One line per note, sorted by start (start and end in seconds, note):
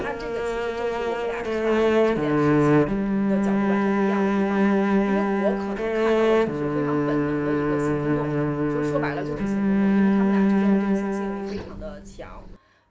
0.00 1.44 A#3
1.44 2.16 A3
2.16 2.87 D3
2.87 5.76 G3
5.77 6.47 A3
6.47 9.36 D3
9.39 11.56 G3